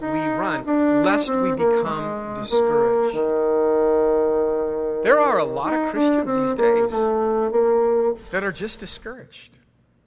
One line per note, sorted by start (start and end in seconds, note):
0.00 0.62 D#4
0.65 1.26 D4
1.26 1.57 C4
1.57 1.84 A#3
1.84 2.46 G#3
2.50 3.12 A#3
3.12 5.62 D#3
5.64 5.94 D#4
5.94 6.25 D4
6.25 6.56 C4
6.57 6.88 A#3
6.90 7.51 A3
7.51 8.13 A#3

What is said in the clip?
we run, lest we become discouraged. There are a lot of Christians these days that are just discouraged.